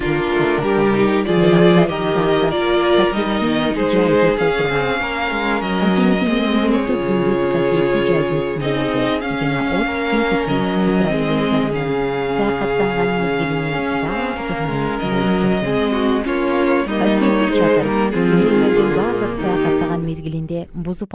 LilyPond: <<
  \new Staff \with { instrumentName = "violin" } { \time 4/4 \tempo 4 = 96 ais'2 d''4 dis''4 | d''4 dis''4 c''4 f''4~ | f''4 dis''4.~ dis''16 cis''4~ cis''16~ | cis''4.~ cis''16 dis''4 f''4~ f''16~ |
f''8. dis''2 f''4~ f''16~ | f''1 | dis''2 cis''4 dis''8 cis''8 | c''8 ais'8 gis'2 g'4 | }
  \new Staff \with { instrumentName = "violin" } { \time 4/4 f'4 g'4 gis'4 ais'4~ | ais'2 gis'2 | ais'2 gis'2~ | gis'2.~ gis'8. ais'16~ |
ais'4.~ ais'16 gis'2~ gis'16~ | gis'2. ais'4~ | ais'4 gis'8 fis'8 f'4 dis'4~ | dis'4 f'2 dis'4 | }
  \new Staff \with { instrumentName = "viola" } { \time 4/4 d'4. dis'8 f'4 g'4 | f'4 dis'2 cis'4~ | cis'2 c'4 f'4~ | f'4.~ f'16 dis'4 cis'4~ cis'16~ |
cis'4.~ cis'16 c'4 cis'4~ cis'16~ | cis'1~ | cis'4 c'4 cis'4 ais4 | gis8 ais8 c'4 ais2 | }
  \new Staff \with { instrumentName = "cello" } { \time 4/4 ais8 a8 g4 f4 dis4 | ais4 g8 dis8 gis4 cis'8 c'8 | ais8 gis8 fis4 gis4 cis4~ | cis4.~ cis16 c'4 cis'4 ais16~ |
ais8. fis4 gis4 cis4~ cis16~ | cis2 cis'8 c'8 ais8 gis8 | fis4 gis4 ais4 g4 | gis8 g8 f8 dis8 d8 ais,8 dis4 | }
>>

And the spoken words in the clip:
булут каптап калган. Жана кудайдын даңкы касиеттүү жайды толтурган. Анткени теңирдин булуту күндүз касиеттүү жайдын үстүндө болду. Жана от түнкүсүн ысрайыл уулдарынын саякаттанган мезгилинин бардыгында болуп турду. Касиеттүү чатыр еврейлердин бардык саякаттаган мезгилинде бузуп